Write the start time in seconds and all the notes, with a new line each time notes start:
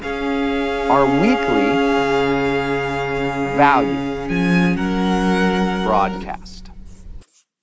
0.00 C#4 G#4 F5
1.96 C#3
4.28 F3 G#5
4.75 F#3 A#4 F#5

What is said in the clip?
our weekly value broadcast.